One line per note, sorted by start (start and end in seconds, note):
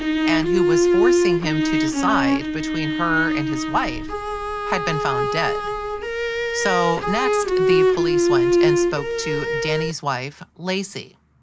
0.00 0.43 D#4
0.43 1.40 F4
1.43 1.92 D#4
1.92 2.40 C#4
2.40 4.09 D#4
4.09 6.02 G#4
6.02 6.99 A#4
7.01 7.46 G#4
7.46 7.94 F#4
7.95 8.92 F4
8.96 9.91 A#4